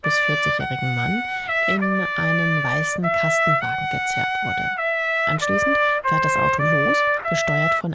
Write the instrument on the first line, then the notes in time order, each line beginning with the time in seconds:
trumpet
0.03 D5
0.59 F#5
1.48 E5
1.81 D5
3.02 E5
3.61 F#5
4.77 E5
5.40 D5
6.04 C5
6.58 D5
7.24 E5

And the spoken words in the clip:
bis 40-jährigen Mann in einen weißen Kastenwagen gezerrt wurde. Anschließend fährt das Auto los, gesteuert von